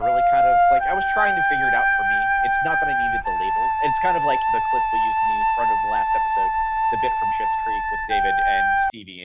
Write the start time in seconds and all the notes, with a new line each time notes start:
0.00 F5
0.80 G5
3.23 A5
8.09 G5